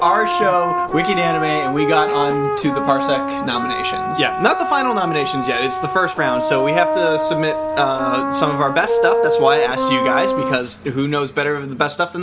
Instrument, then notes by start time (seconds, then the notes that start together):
trombone
0.00 F4
0.90 F#4
1.76 G#4
2.62 C#4
3.51 F#4
6.16 D#4
7.94 C#4
8.83 A#3
9.72 C4